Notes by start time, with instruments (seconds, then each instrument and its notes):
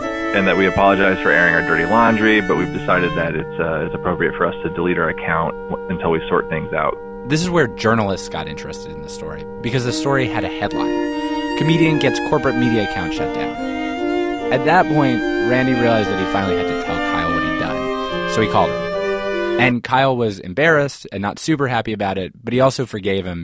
0.00 tuba C#4, viola E4, oboe A4, violin E5
0.82 tuba D4, viola D4, violin F#5
2.48 tuba D3
2.90 oboe C5
3.29 tuba G3, oboe A#4, violin G5
9.87 viola D#4, tuba D#4
10.70 tuba D4, viola F4, violin A#5
11.11 viola D#4
11.48 viola F4
11.92 violin G#5
12.31 tuba D#4, viola D#4, violin G5
13.15 tuba A#3, viola D4, violin F5
13.57 tuba C4, viola D#4
13.96 tuba D4, viola F4
14.37 tuba A#3, viola D4
14.78 tuba D#4, viola D#4, violin G5
15.19 tuba D4, viola F4
15.60 tuba C4, viola D#4, oboe D#5
16.03 tuba A#3, viola D4
16.41 tuba A3, viola C4, violin F5
16.85 tuba B3, viola D4, oboe D5
17.25 tuba C4, viola D#4, violin D#5
17.66 viola G4, oboe C5
18.08 tuba F3, viola G#4, violin D5
18.91 tuba G3, viola G4, oboe B4
19.32 viola F4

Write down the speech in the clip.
And that we apologize for airing our dirty laundry, but we've decided that it's uh, it's appropriate for us to delete our account until we sort things out. This is where journalists got interested in the story because the story had a headline Comedian gets corporate media account shut down. At that point, Randy realized that he finally had to tell Kyle what he'd done, so he called him. And Kyle was embarrassed and not super happy about it, but he also forgave him